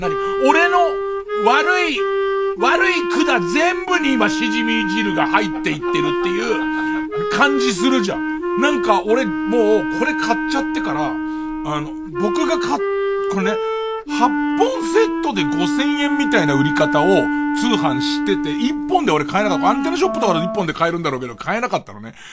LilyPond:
\new Staff \with { instrumentName = "clarinet" } { \time 4/4 \tempo 4 = 93 g'2 gis'4 g'4 | f'2 dis'2~ | dis'4 f'4 dis'4 gis'8 g'8 | f'8 dis'8 f'4 dis'2~ |
dis'2~ dis'8. f'4 g'16~ | g'8. a'4 d'4 e'4 d'16~ | d'1~ | d'2 cis'4 a4 | }